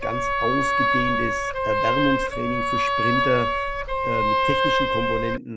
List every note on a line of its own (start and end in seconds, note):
0.00 1.54 C#5
1.54 2.30 C5
2.30 3.84 C#5
3.87 5.38 C5